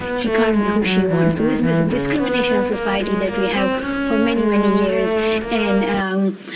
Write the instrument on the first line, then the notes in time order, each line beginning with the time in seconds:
cello
0.00 B3
0.26 A3
0.53 G#3
0.84 F#3
1.09 E3
1.38 D#3
1.62 E3
1.92 C#3
2.18 B3
2.72 A#3
3.01 G#3
3.28 A#3
3.55 C4
3.82 C#4
4.36 G#3
4.89 A3
5.41 A#3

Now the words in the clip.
she can't be who she wants. And this is this discrimination of society that we have for many, many years. And um,